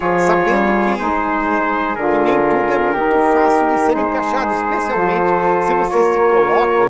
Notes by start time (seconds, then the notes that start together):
0.00 F3 F4 G#4 C#5
0.49 G3
0.98 G#3 D#4 C5
1.95 D3 F4 A#4
2.93 D#3 D#4 G4
3.93 G#3 G#4 C5
4.91 F3 F4 A4
5.89 A#3 A#4 C#5